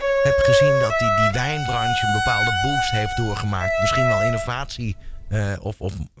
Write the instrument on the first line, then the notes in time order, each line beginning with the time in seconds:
violin
0.00 C#5
0.89 E5
1.33 F#5
3.60 E5